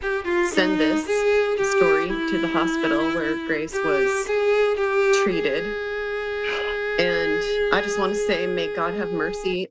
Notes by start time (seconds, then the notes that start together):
0.02 G4
0.24 F4
0.53 D#4
1.06 G#4
1.57 G4
2.09 E4
3.72 G4
4.27 G#4
4.77 G4
5.30 G#4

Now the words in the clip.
send this story to the hospital where Grace was treated. And I just want to say, may God have mercy